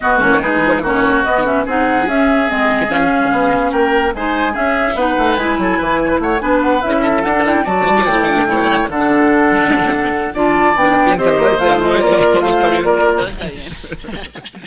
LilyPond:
<<
  \new Staff \with { instrumentName = "flute" } { \time 4/4 \tempo 4 = 145 dis''8 cis''8 b'4 cis''4 dis''8 e''8 | fis''4 e''4 dis''4 f''4~ | f''4 g''4 gis''4 e''4 | fis''4 gis''2 fis''8 gis''8 |
fis''8 e''4 fis''8 g''8 a''4 g''8~ | g''4. fis''2~ fis''8~ | fis''4 a''4 g''4 dis''4 | f''8 dis''8 d''4 f''4 d''4 | }
  \new Staff \with { instrumentName = "oboe" } { \time 4/4 fis'4 gis'4 fis'2 | gis'1~ | gis'4 ais'4 c''4 gis'4 | b'4. a'8 b'8 cis''16 b'16 cis''8 b'8~ |
b'4 a'4. d''4.~ | d''8 cis''4 a'2~ a'8~ | a'4 d''2 c''4~ | c''4 ais'4 c''4 ais'4 | }
  \new Staff \with { instrumentName = "clarinet" } { \time 4/4 b8 cis'8 dis'4 cis'4 b8 cis'8 | dis'4 cis'4 c'4 cis'4~ | cis'2 dis'4 cis'4 | dis'4 e'2~ e'8 d'8~ |
d'8 e'4 d'8 e'8 fis'4 e'8 | d'8 e'4 d'2~ d'8~ | d'4 f'4 d'4 g'4 | f'1 | }
  \new Staff \with { instrumentName = "bassoon" } { \time 4/4 b8 ais8 gis4 ais4 b4 | c'4 cis'4 gis4 cis'4 | b4 ais4 gis4 cis'4 | b8 a8 gis8 fis8 e4 a8 b8~ |
b8 cis'4 d'4 fis8 g8 a8~ | a4. d2~ d8~ | d4 d'4 b4 c'8 ais8 | a4 ais4 a4 ais4 | }
>>